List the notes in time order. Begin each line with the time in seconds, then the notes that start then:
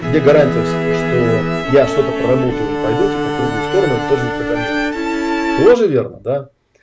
0.00 E3 B3 G#4 E5
1.63 A3 C#4 A4
2.48 D3 D4 F#5
4.15 D4
4.54 G5
4.91 C#4 E4 A5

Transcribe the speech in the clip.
Где гарантия, что я что-то проработаю и пойду типа в другую сторону, это тоже не программирование. Тоже верно, да?